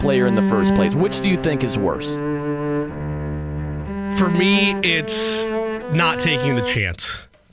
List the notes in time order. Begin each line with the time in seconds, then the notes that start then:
0.00 G3
0.96 C3
1.93 D3
2.89 D2
3.85 G3
4.86 A3
5.81 B3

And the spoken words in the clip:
player in the first place, which do you think is worse? For me, it's not taking the chance.